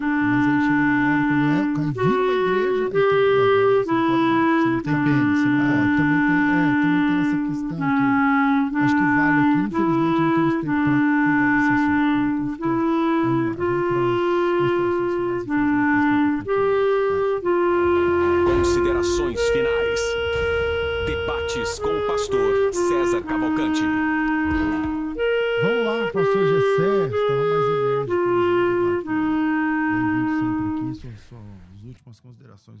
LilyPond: \new Staff \with { instrumentName = "clarinet" } { \time 4/4 \tempo 4 = 62 d'2 fis'4 g'4 | e'4 d'2. | cis'4 d'4 e'4 d'4~ | d'4 e'4 f'2 |
d'4 g'4 f'2 | ais'2~ ais'8 gis'8 g'8 f'8 | dis'2 ais'4 g'4 | gis'4 f'4 dis'2 | }